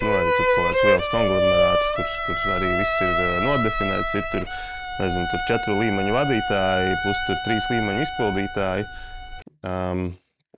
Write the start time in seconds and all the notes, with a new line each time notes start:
0.00 B4
0.72 C5
0.98 D5
1.95 E5
4.45 F#5